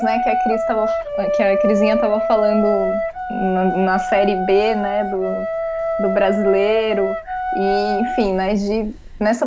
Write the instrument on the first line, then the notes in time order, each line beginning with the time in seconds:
flute
0.00 F#5
0.51 E5
1.04 D5
2.08 E5
3.12 F#5
5.17 E5
7.23 F#5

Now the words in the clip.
né, que a Cris tava, que a Crisinha tava falando na, na série B, né, do, do brasileiro e, enfim, né, de, nessa